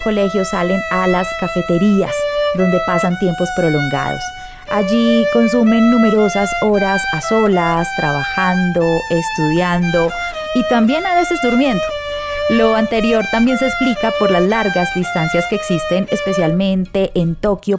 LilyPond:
\new Staff \with { instrumentName = "violin" } { \time 4/4 \tempo 4 = 116 e''1 | d''4 e''4 fis''2~ | fis''4 d''2 e''4 | f''4 g''4 e''8 f''8 g''4~ |
g''4 a''2 g''8 f''8 | dis''4 f''4. dis''8 d''4~ | d''4 dis''8 g''8 f''4 d''4 | g''4 f''4 dis''4 d''4 | }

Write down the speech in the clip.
colegios salen a las cafeterías, donde pasan tiempos prolongados. Allí consumen numerosas horas a solas, trabajando, estudiando y también a veces durmiendo. Lo anterior también se explica por las largas distancias que existen, especialmente en Tokio,